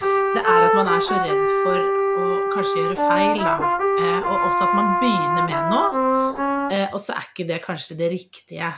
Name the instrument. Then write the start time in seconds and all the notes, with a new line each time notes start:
trombone
0.01 G4
0.43 A4
0.86 G4
1.08 F#4
1.28 G4
2.96 D4
3.38 E4
3.61 F4
3.79 G4
4.23 F4
5.50 E4
5.91 C4
6.36 C#4